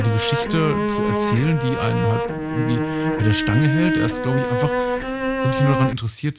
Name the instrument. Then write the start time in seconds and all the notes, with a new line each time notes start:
cello
0.00 A#3
0.46 G#3
1.38 A#3
2.29 D#3
3.20 D#4
4.10 B3
5.01 C4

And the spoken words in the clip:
eine Geschichte zu erzählen, die einen halt irgendwie bei der Stange hält. Er ist, glaube ich, einfach wirklich nur daran interessiert,